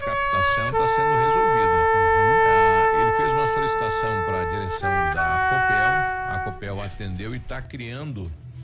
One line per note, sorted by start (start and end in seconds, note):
0.00 0.72 C#5
0.72 4.80 A4
4.80 5.15 G4
5.15 6.63 F#4